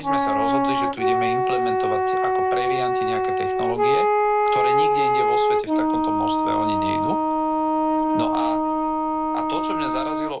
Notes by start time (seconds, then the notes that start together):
0.00 C#4
0.96 F#4
3.75 G#4
5.62 D#4